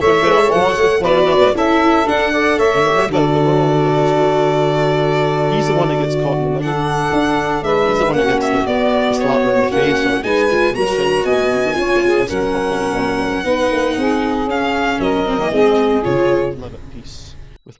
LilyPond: <<
  \new Staff \with { instrumentName = "violin" } { \time 4/4 \tempo 4 = 116 e''4 fis''4 d''4 e''4 | fis''4 e''4 d''2~ | d''1~ | d''8. fis''2 e''4 fis''16~ |
fis''16 e''8 d''4 cis''4 fis''4 gis''16~ | gis''8. ais''4 gis''2 fis''16~ | fis''1 | f''4 dis''2 cis''4 | }
  \new Staff \with { instrumentName = "saxophone" } { \time 4/4 cis''2 b'4 a'4~ | a'8 d''8 cis''4 a'2~ | a'2.~ a'8. fis'16~ | fis'8. a'2 b'4 fis'16~ |
fis'2.~ fis'8. b'16~ | b'8. ais'4 dis''4 cis''8 gis'8 ais'16~ | ais'2 b'4 gis'4~ | gis'4 ais'4 gis'2 | }
  \new Staff \with { instrumentName = "viola" } { \time 4/4 a'2 fis'4 e'4 | d'8 a'4 g'8 fis'2~ | fis'1~ | fis'8. d'2. cis'16~ |
cis'8. b2 cis'4 dis'16~ | dis'16 f'8 fis'2 f'4 cis'16~ | cis'2 dis'2 | cis'4. c'16 ais16 c'4 f'4 | }
  \new Staff \with { instrumentName = "tuba" } { \time 4/4 a8 gis8 fis8 a8 b4 cis'4 | d'4 a4 d2~ | d1~ | d4.~ d16 d'4 gis4 ais16~ |
ais8. b2 ais4 gis16~ | gis8. fis4 b4 cis'4 fis16~ | fis2 b8 ais8 c'4 | cis'4 fis4 gis4 cis4 | }
>>